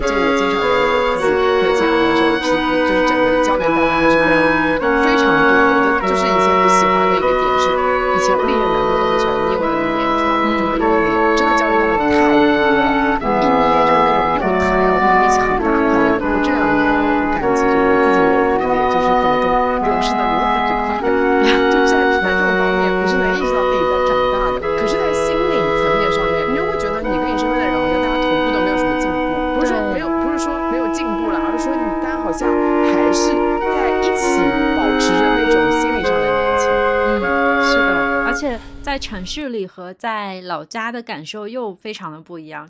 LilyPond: <<
  \new Staff \with { instrumentName = "oboe" } { \time 4/4 \tempo 4 = 50 f''4 fis''2 gis''4 | fis''4 e''4 dis''8 cis''8 dis''4 | e''4 cis''4 fis''4 e''4 | d''4 cis''8 b'4 cis''4 dis''8~ |
dis''8 e''4 fis''2 dis''8~ | dis''8 e''2 fis''4.~ | fis''4 gis''2. | fis''2. f''4 | }
  \new Staff \with { instrumentName = "flute" } { \time 4/4 cis''2 b'2 | cis''4 ais'4 b'2~ | b'4 a'2 gis'4 | fis'4 e'8 gis'4 fis'4.~ |
fis'8 gis'4 fis'4 ais'4 b'8~ | b'1~ | b'2. ais'4~ | ais'4 gis'8 ais'8 c''4 cis''4 | }
  \new Staff \with { instrumentName = "clarinet" } { \time 4/4 gis'4 fis'8 e'8 dis'4 e'8 dis'8 | cis'4 fis'2. | e'2 d'8 cis'8 b4 | a8 b8 cis'8 d'4 cis'4 b8~ |
b4. cis'4 fis'4.~ | fis'8 gis'2 dis'4.~ | dis'4 e'2 f'4 | fis'8 f'16 dis'4~ dis'16 gis'2 | }
  \new Staff \with { instrumentName = "bassoon" } { \time 4/4 cis'8 b8 ais4 b4 e4 | ais4 fis4 b4 a4 | gis4 a4 d4 e4 | fis8 gis8 a8 gis4 ais4 b8~ |
b8 gis4 ais4 fis4 b8~ | b8 e2 b4.~ | b4 e'4 dis'4 d'4 | dis'8 cis'8 c'8 ais8 gis4 cis'4 | }
>>